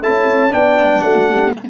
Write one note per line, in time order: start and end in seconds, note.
0.00 0.51 A3
0.00 0.49 E4
0.00 0.53 A5
0.07 0.54 C#5
0.49 1.02 B3
0.49 1.51 D4
0.49 1.04 D5
0.49 1.01 G5
1.01 1.53 A3
1.01 1.29 F#4
1.01 1.52 F#5
1.29 1.53 G4